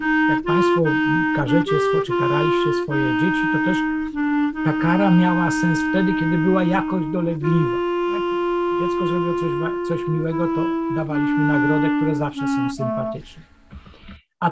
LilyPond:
\new Staff \with { instrumentName = "clarinet" } { \time 4/4 \tempo 4 = 146 dis'4 f'4 dis'4. d'8 | g'4 f'2 dis'4~ | dis'2 d'4 dis'4~ | dis'1~ |
dis'2 f'2~ | f'1~ | f'4 e'2 d'4~ | d'2 cis'4 a4 | }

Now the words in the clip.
jak Państwo karzecie, czy karaliście swoje dzieci, to też ta kara miała sens wtedy, kiedy była jakoś dolegliwa. Jak dziecko zrobiło coś, coś miłego, to dawaliśmy nagrodę, które zawsze są sympatyczne. A